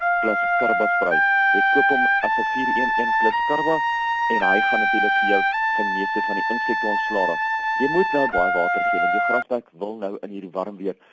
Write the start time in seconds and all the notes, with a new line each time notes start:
0.00 F5
1.10 G5
2.21 A5
3.32 A#5
4.41 G5
5.53 A5
8.31 F5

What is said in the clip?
plus carba spray. Jy koop hom as 'n 411 plus carba en hy gaan natuurlik vir jou van meeste van die insekte ontslaa. Jy moet nou baie water gee want jou grasperk wil nou in hierdie warm weer